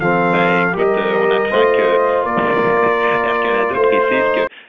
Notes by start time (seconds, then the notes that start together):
0.00 F3 C4 A4 F5
0.72 G3 G4 A#4 D#5
1.50 A3 F4 C5
2.23 A#3 A#4 D5
3.74 A3 C5
4.10 D#4